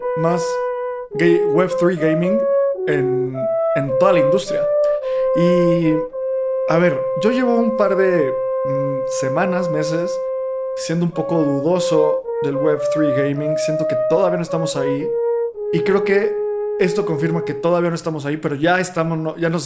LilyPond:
\new Staff \with { instrumentName = "horn" } { \time 4/4 \tempo 4 = 108 b'2 gis'4 c''8 dis''8 | cis''4 fis'4 e''4 c''4 | d''4 c''4. b'8 c''4~ | c''1~ |
c''1 | cis''4 c''4 ais'8 c''8 d''4 | dis''2 cis''8 b'8 ais'4 | gis'1 | }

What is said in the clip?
más Web3 gaming en, en toda la industria. Y a ver, yo llevo un par de mm, semanas, meses, siendo un poco dudoso del Web3 gaming. Siento que todavía no estamos ahí. Y creo que esto confirma que todavía no estamos ahí, pero ya, estamos, ya nos